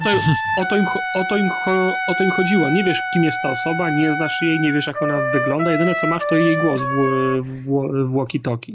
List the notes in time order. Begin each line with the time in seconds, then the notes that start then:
0.00 A5
0.60 F#5
4.94 D5
5.58 E5
6.19 D5
6.78 C#5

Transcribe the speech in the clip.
to, o, to im, o, to im, o to im chodziło. Nie wiesz, kim jest ta osoba, nie znasz jej, nie wiesz, jak ona wygląda. Jedyne, co masz, to jej głos w, w, w walkie-talkie,